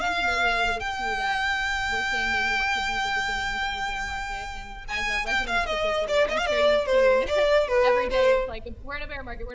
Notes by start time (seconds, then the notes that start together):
0.00 F5
0.79 G5
4.88 G#5
5.26 G5
5.47 F5
5.66 D#5
6.08 D5
6.28 D#5
6.37 F5
6.46 D5
6.86 C5
7.28 D5
7.68 B4
8.10 C5